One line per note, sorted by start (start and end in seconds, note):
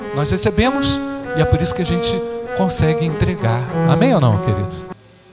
0.00 0.62 G#3
0.62 1.23 C#4
1.24 1.85 B3
1.85 2.46 A#3
2.46 2.77 B3
2.77 3.08 A#3
3.10 3.39 G#3
3.39 3.70 F#3
3.72 4.33 E3
4.33 4.93 F#3